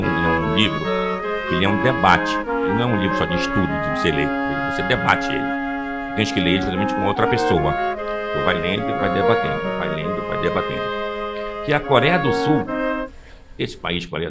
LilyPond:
<<
  \new Staff \with { instrumentName = "flute" } { \time 4/4 \tempo 4 = 147 cis''2 dis''2 | cis''4 c''4 ais'4 c''4 | cis''4 dis''4 f''2~ | f''1 |
fis''8 gis''4 fis''4 f''4 dis''8~ | dis''4. f''2 dis''8~ | dis''1~ | dis''4 f''4 fis''4 dis''4 | }
  \new Staff \with { instrumentName = "oboe" } { \time 4/4 gis'4 cis''2 c''4 | gis'2 f'8 g'8 gis'4~ | gis'1~ | gis'1~ |
gis'4. ais'8 c''8 cis''4 c''8~ | c''4. cis''2~ cis''8~ | cis''8 c''2.~ c''8~ | c''4 cis''2 c''4 | }
  \new Staff \with { instrumentName = "clarinet" } { \time 4/4 e'2 a'4 gis'8 fis'8 | e'4 dis'4 cis'4 dis'4 | cis'4. c'8 cis'2~ | cis'1~ |
cis'8 dis'4 cis'8 dis'8 f'8 fis'8 gis'8~ | gis'2~ gis'8 ais'4.~ | ais'8 gis'2.~ gis'8~ | gis'2 cis'4 dis'4 | }
  \new Staff \with { instrumentName = "bassoon" } { \time 4/4 cis'8 b8 a8 gis8 fis4 gis4 | cis4 gis4 ais4 gis8 fis8 | f8 cis8 gis4 cis2~ | cis2.~ cis8 cis'8~ |
cis'8 c'4 ais4 gis4.~ | gis4. cis'8 c'8 ais8 gis8 fis8~ | fis8 gis2.~ gis8~ | gis4 cis'4 ais4 c'4 | }
>>